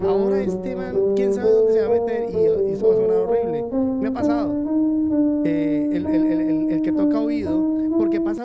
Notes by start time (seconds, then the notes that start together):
0.00 G3
0.45 F#3
0.93 G3
1.41 A3
1.86 A#3
2.33 A3
2.55 G3
2.80 A3
3.25 A#3
3.71 C4
4.19 D4
4.65 D#4
5.10 D4
6.04 D#4
6.95 D4
7.45 D#4
7.90 E4